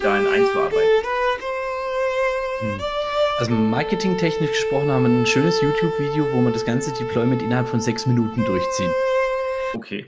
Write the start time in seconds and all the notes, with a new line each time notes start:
0.00 G4
0.70 A4
1.03 B4
1.40 C5
2.78 D5
3.49 A4
8.37 C5